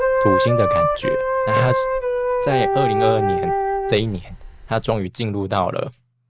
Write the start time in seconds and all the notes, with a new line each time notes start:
0.00 C5
0.47 D5
1.02 C5
2.00 B4
2.49 G4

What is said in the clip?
土星的感觉。那他在二零二二年这一年，他终于进入到了